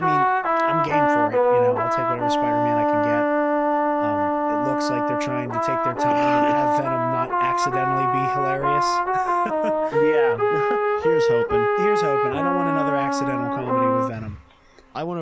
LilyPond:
\new Staff \with { instrumentName = "trombone" } { \time 4/4 \tempo 4 = 136 fis'4 e'4 d'4 b4 | e'4 d'2.~ | d'1~ | d'8 e'4 d'2 e'8~ |
e'8 f'4 fis'2 f'8~ | f'8 fis'8 f'8 dis'4 ais'4 gis'8~ | gis'4 ais'4 gis'2 | cis'2. c'4 | }